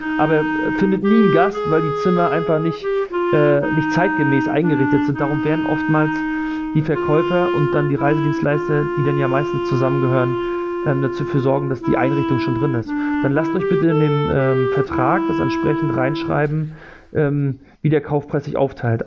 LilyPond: \new Staff \with { instrumentName = "clarinet" } { \time 4/4 \tempo 4 = 117 dis'2 g'4 gis'4~ | gis'4. g'8 f'4 dis'4~ | dis'4 d'4 dis'2~ | dis'4. f'2 e'8~ |
e'8 f'2.~ f'8~ | f'2. e'4~ | e'4 d'4 e'8 g'8 a'4 | g'4 e'2. | }